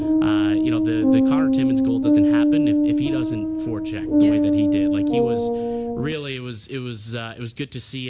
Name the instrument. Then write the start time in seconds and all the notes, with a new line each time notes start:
tuba
0.00 D#4
1.01 C4
2.02 D4
3.05 D#4
4.10 D4
5.10 A#3